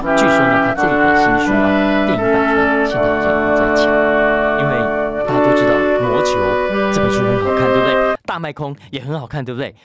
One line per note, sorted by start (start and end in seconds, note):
0.00 0.72 E3
0.00 0.74 C#4
0.00 0.75 G4
0.00 0.75 E5
0.75 1.45 D3
0.75 2.19 D4
0.75 1.45 F#4
0.75 1.47 F#5
1.45 2.18 G3
1.45 2.16 B4
1.45 2.55 E5
2.16 2.92 A3
2.16 2.91 C#4
2.16 2.89 A4
2.55 7.43 D5
2.89 5.28 D3
2.89 5.24 A3
2.89 5.24 F#4
5.24 6.00 D4
5.24 6.69 F#4
5.24 5.98 A4
6.00 6.68 B3
6.00 7.44 B4
6.68 7.40 G3
6.68 8.15 G4
7.43 8.15 C4
7.43 8.15 C5
7.43 8.15 D#5